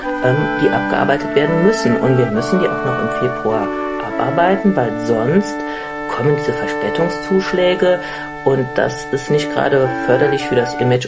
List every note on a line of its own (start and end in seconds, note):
0.00 0.30 B3
0.00 1.74 D4
0.00 1.17 B4
0.00 1.15 G5
0.34 0.59 A3
0.59 1.17 G3
1.17 1.44 A3
1.17 2.02 A4
1.17 2.35 E5
1.44 1.73 G3
1.74 2.30 A3
1.74 2.31 C#4
2.02 2.31 G4
2.30 3.45 D3
2.30 3.45 A3
2.30 3.48 F#4
2.30 4.08 D5
3.45 4.06 D4
3.45 4.03 F#4
3.45 10.96 A4
4.06 4.62 C#4
4.06 4.63 E4
4.06 4.64 E5
4.62 5.78 D4
4.62 9.82 D4
4.62 9.82 F#5
5.79 9.25 D3
9.25 9.83 D4
9.82 10.37 C#4
9.82 10.38 E4
9.82 10.38 G5
10.37 10.94 D4
10.37 10.96 D4
10.37 10.96 F#5